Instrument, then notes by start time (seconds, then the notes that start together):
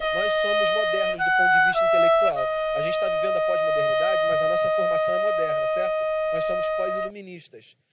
clarinet
0.00 D#5
1.18 F#5
1.74 E5
2.34 D#5